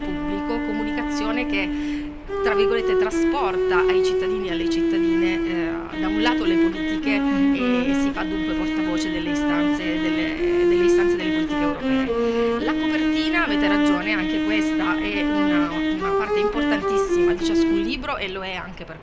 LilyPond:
\new Staff \with { instrumentName = "viola" } { \time 4/4 \tempo 4 = 107 d'1 | g'4 fis'8 e'8 fis'2 | e'2~ e'8 dis'4 e'8 | dis'8 cis'4 b8 cis'8 dis'4.~ |
dis'8 d'4 dis'4 f'4. | dis'8 d'8 c'8 ais4 dis'4. | d'4 dis'2 d'4 | dis'8 g'8 gis'8 d'8 g'8 f'8 e'4 | }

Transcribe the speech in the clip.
pubblico, comunicazione che tra virgolette trasporta ai cittadini e alle cittadine eh, da un lato le politiche mm-hmm. e si fa dunque portavoce delle istanze delle, delle istanze delle, politiche europee. La copertina, avete ragione, anche questa è una, una, parte importantissima di ciascun libro e lo è anche per